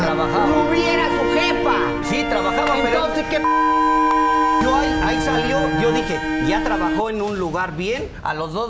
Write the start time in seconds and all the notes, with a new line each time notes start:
0.00 A#2 D4 F4 A#4
2.03 A#3 A#4 F5
3.01 D#4 G5
5.03 D#3
6.03 D#4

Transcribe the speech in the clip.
Trabajaba. Rubí era su jefa. Sí, trabajaba, pero Entonces, ¿qué p yo ahí, ahí salió, yo dije, ya trabajó en un lugar bien, a los dos